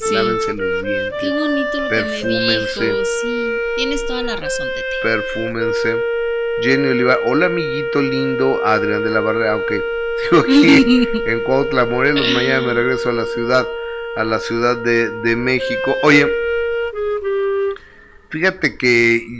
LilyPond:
\new Staff \with { instrumentName = "clarinet" } { \time 4/4 \tempo 4 = 108 a'4 ais'8 c''8 d''2 | c''4 ais'2. | c''2 ais'2~ | ais'1~ |
ais'1~ | ais'1~ | ais'1 | c''4 ais'4. gis'8 g'4 | }